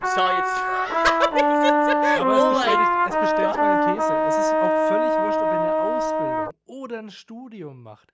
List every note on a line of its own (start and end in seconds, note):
0.02 0.90 F#4
0.91 1.32 E4
1.32 2.20 D4
2.20 2.64 C4
2.66 3.10 F4
3.10 3.54 D#4
3.56 3.97 D4
3.97 6.51 D#4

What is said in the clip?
So, jetzt. Aber Oh es bestätigt, es bestätigt meine These. Es ist auch völlig wurscht, ob ihr eine Ausbildung oder ein Studium macht.